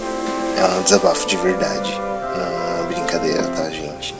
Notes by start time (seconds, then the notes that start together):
0.00 C4 E4 G4 C5
0.72 B3 D4 D5
1.11 A4
1.44 G3 G4 B4
2.20 C4 C5 E5
2.55 B3
2.91 A3 C4 F5
3.27 F3 E5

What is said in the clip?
é um desabafo de verdade, não é brincadeira, tá, gente?